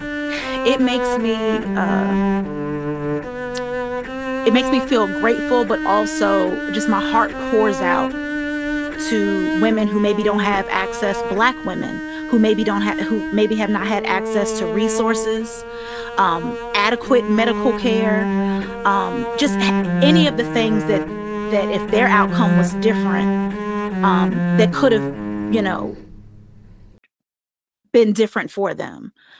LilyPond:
\new Staff \with { instrumentName = "cello" } { \time 4/4 \tempo 4 = 74 d'8 c'8 b8 a8 g4 d4 | b4 c'4 d'4 dis'4 | d'4 c'4 d'4 dis'4 | gis4 ais4 dis'2~ |
dis'4 a2 ais4~ | ais4 gis4 g4 ais4 | g8 f8 dis4 gis4 g8 f8 | g4 gis8 fis8 f8 cis8 gis,4 | }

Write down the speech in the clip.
it makes me, uh, it makes me feel grateful, but also just my heart pours out to women who maybe don't have access black women who maybe don't have who maybe have not had access to resources um, adequate medical care um, just any of the things that that if their outcome was different um, that could have you know been different for them.